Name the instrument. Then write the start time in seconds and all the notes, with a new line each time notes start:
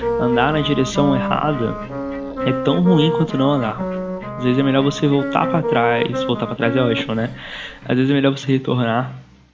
bassoon
0.00 A#3
0.48 G#3
0.93 G3
1.41 G#3
1.87 C#3
2.35 C4
2.84 A#3
3.27 G#3
3.77 F#3
4.21 G#3
5.16 C#4
5.39 C4
5.61 A#3
6.12 C4
6.32 G#3
6.58 C#4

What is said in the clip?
Andar na direção errada é tão ruim quanto não andar. Às vezes é melhor você voltar para trás, voltar para trás é ótimo, né? Às vezes é melhor você retornar,